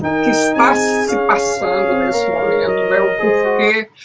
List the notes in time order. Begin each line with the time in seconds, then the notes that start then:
0.00 D#4 A#4 G5
0.54 C4 G#4 G#5
1.05 C#4 F5
1.59 G#4 C#5
1.89 C4
2.12 A#3 A#4
2.40 G#3
2.64 F#3 D#5
3.18 G#3 G#4 C5
3.44 F#4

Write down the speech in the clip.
o que está se passando nesse momento, né? O porquê